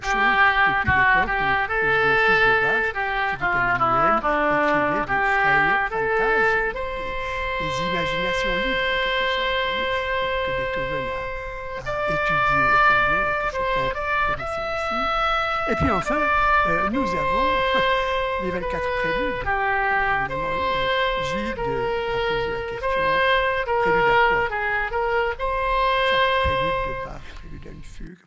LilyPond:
\new Staff \with { instrumentName = "oboe" } { \time 4/4 \tempo 4 = 71 g'4 fis'8 g'8 a'4. g'8 | f'8 e'8 d'4 g'4 a'4 | c''1~ | c''2 d''2 |
c''8 d''8 e''2 d''4 | c''2 b'4 g'4 | c''4. ais'4. c''4 | ais'4 gis'8 ais'8 c''2 | }